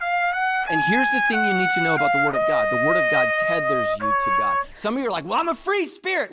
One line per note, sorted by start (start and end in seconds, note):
0.00 0.32 F5
0.32 0.66 F#5
0.66 1.32 G#5
1.32 1.97 F#5
1.97 2.30 F5
2.32 3.99 D#5
4.00 4.67 C#5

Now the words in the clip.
And here's the thing you need to know about the Word of God the Word of God tethers you to God. Some of you are like, well, I'm a free spirit.